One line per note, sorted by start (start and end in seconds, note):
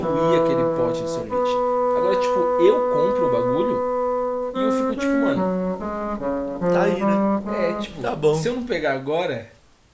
0.00 1.23 E3
1.28 4.53 B3
4.53 4.94 C4
4.96 5.35 C#4
5.35 5.76 F#3
5.79 6.18 G#3
6.18 6.59 C#3
6.60 6.98 F3
6.98 7.40 G3
7.44 7.85 G#3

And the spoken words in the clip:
destruir aquele pote de sorvete. Agora, tipo, eu compro o bagulho e eu fico tipo, mano, Tá aí, né? é, tipo, Tá bom. se eu não pegar agora,